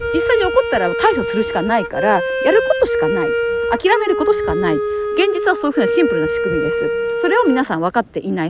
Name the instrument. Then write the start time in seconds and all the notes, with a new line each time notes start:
clarinet
0.00 A#4
1.92 C5
2.84 A#4
3.84 G#4
5.72 A#4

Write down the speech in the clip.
実際に起こったら対処するしかないから、やることしかない。諦めることしかない。現実はそういうふうなシンプルな仕組みです。それを皆さん分かっていない。